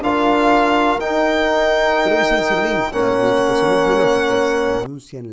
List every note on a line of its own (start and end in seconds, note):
0.00 0.97 D4
0.00 0.99 F4
0.00 2.93 A#4
0.00 0.99 F5
0.99 2.91 D#4
0.99 2.92 D#4
0.99 2.92 G5
2.91 4.86 A#3
2.91 4.85 C#4
2.91 4.86 C#5
2.91 4.85 F#5